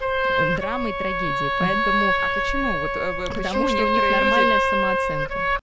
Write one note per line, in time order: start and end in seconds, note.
0.00 0.59 C5
0.59 3.52 C#5
3.52 5.29 C5
5.29 5.58 C#5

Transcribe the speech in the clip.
драмы и трагедии. Поэтому... А почему? Вот, э, потому почему что у них нормальная люди... самооценка.